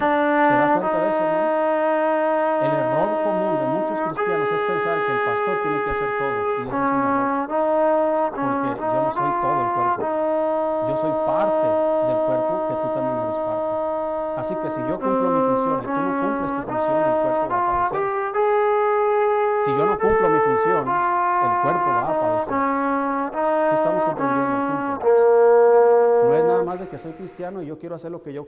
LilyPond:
\new Staff \with { instrumentName = "trombone" } { \time 4/4 \tempo 4 = 72 d'4 dis'2.~ | dis'4 gis'2. | cis'4 dis'4 cis'8 dis'8 f'4 | dis'1~ |
dis'2 c'4 cis'4 | dis'4 f'8 g'8 gis'2 | a'4 f'4. dis'8 cis'4 | dis'4 cis'4 ais2 | }